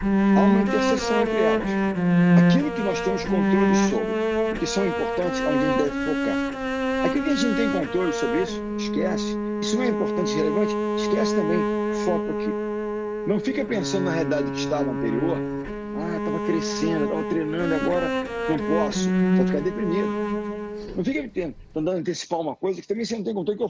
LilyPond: \new Staff \with { instrumentName = "cello" } { \time 4/4 \tempo 4 = 92 g4 c'8 ais8 a8 g8 f4 | ais4 g4 a4 ais4 | c'4 cis'4 c'4 cis'4 | ais4 gis2.~ |
gis1~ | gis4 cis2. | gis2. cis'8 c'8 | ais8 gis8 fis4 gis2 | }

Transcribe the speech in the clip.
Há uma interseção entre elas. Aquilo que nós temos controle sobre e que são importantes é onde a gente deve focar. Aquilo que a gente não tem controle sobre isso, esquece. Isso não é importante e relevante, esquece também. Foco aqui. Não fica pensando na realidade que estava anterior. Ah, estava crescendo, estava treinando, agora não posso. Você vai ficar deprimido. Não fica tentando antecipar uma coisa que também você não tem controle, que é o